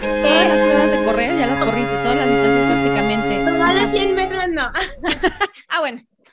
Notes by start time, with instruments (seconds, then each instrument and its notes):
0.00 cello G#3, viola D#4, violin C5 G#5
1.23 cello C#3, viola C#4, violin G#4 F5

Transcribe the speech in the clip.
todas las pruebas de correr ya las corriste, todas las distancias prácticamente. No, más de 100 metros no. ah, bueno,